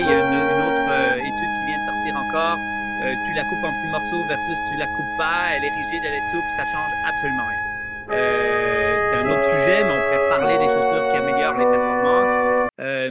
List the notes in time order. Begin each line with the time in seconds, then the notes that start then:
0.00 A#3 C#4 G5
0.06 A#4
1.15 G#3 D#4 C5 G#5
8.07 G#4 D#5
9.23 C#4 C#5 E5
10.38 A#3 F#4 F#5
11.55 B3 B4 D5